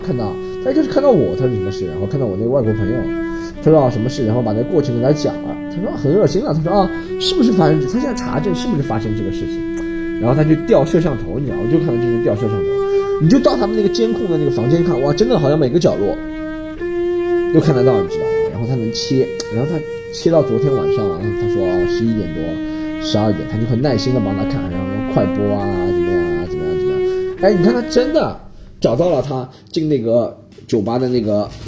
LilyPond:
\new Staff \with { instrumentName = "viola" } { \time 4/4 \tempo 4 = 68 fis'2. e'4 | d'2.~ d'8 e'8 | fis'4 b4 e'2~ | e'4 f'4 g'4 f'4~ |
f'2 dis'4 f'4 | g'8 a'8 ais'2 g'4 | f'4 dis'2 cis'4 | c'4 f'4 fis'4 f'8 dis'8 | }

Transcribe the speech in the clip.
看到他一开始看到我，他说什么事？然后看到我那外国朋友，他说啊什么事？然后把那过程跟他讲了。他说很热心的。他说啊，是不是发生？他现在查证是不是发生这个事情？然后他就调摄像头，你知道，我就看到就是调摄像头。你就到他们那个监控的那个房间看，哇，真的好像每个角落。都看得到，你知道吗？然后他能切，然后他切到昨天晚上，他说十一点多、十二点，他就很耐心的帮他看，然后快播啊，怎么样啊，怎么样怎么样？哎，你看他真的找到了他进那个酒吧的那个